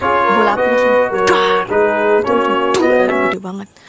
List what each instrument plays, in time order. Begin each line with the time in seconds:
0.00 tuba C#4, trombone F4, horn G#4, trumpet C#5
0.24 horn A#4
0.55 tuba B3, trombone F#4, horn B4, trumpet D#5
1.08 tuba F#3, horn A#4, trumpet C#5
1.67 tuba G#3, trombone D#4, horn G#4, trumpet B4
2.23 tuba A#3, trombone C#4, horn F#4, trumpet C#5
2.79 trombone B3, tuba B3, trumpet D#5
3.08 trombone C#4, trumpet E5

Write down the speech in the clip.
bola api langsung itu langsung buar gede banget.